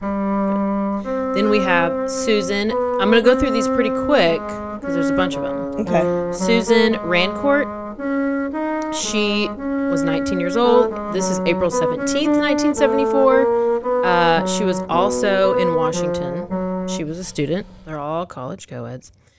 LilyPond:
\new Staff \with { instrumentName = "bassoon" } { \time 4/4 \tempo 4 = 113 g2 c'2~ | c'4 b4 c'2 | gis4 cis'4 cis4 f4 | fis8 ais8 gis2 cis'4 |
dis'4 gis4 cis'2 | a8 gis8 fis4 b8 cis'8 d'4 | a4 ais4 b4 fis4 | b,4 b4 f4 fis4 | }